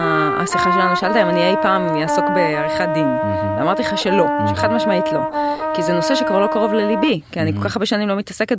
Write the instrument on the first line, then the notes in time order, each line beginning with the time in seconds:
trombone
0.00 G4
0.51 F4
1.02 D#4
2.04 D4
2.52 D#4
4.07 D4
4.56 D#4
5.32 D4
5.59 D#4